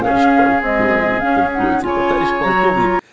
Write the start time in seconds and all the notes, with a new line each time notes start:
0.00 C#4 G#4 F5
0.61 G#3 C4 D#5
1.19 C#4 F5
1.52 D#4 F#5
1.80 C#3 F4 G#5
1.87 C#5
2.42 F#3 F#4 A#5
2.73 F4